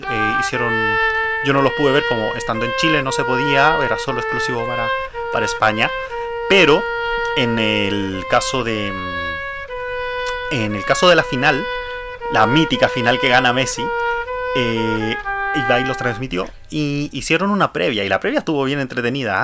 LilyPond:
\new Staff \with { instrumentName = "oboe" } { \time 4/4 \tempo 4 = 118 g'4 a'2 ais'4~ | ais'4 c''4 ais'2 | a'4 c''4 ais'4 c''4 | ais'1 |
c''4 cis''2 b'4~ | b'4 cis''4 b'2 | ais'4 b'2 ais'4 | b'4 ais'8 gis'8 g'2 | }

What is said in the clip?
Eh, hicieron. Yo no los pude ver como estando en Chile no se podía, era solo exclusivo para, para España. Pero en el caso de. En el caso de la final, la mítica final que gana Messi. Eh, Ibai los transmitió y hicieron una previa y la previa estuvo bien entretenida.